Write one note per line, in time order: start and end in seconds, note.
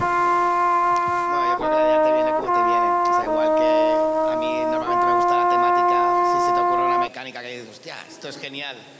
0.00 1.60 F4
1.62 2.43 D#4
2.44 3.24 F4
3.24 4.85 D#4
4.85 7.08 F4